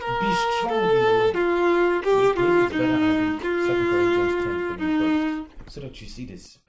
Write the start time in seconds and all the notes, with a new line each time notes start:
0.00 A#4
0.68 A4
1.34 F4
2.03 G4
2.36 F4
2.72 D#4
3.42 F4
4.78 D#4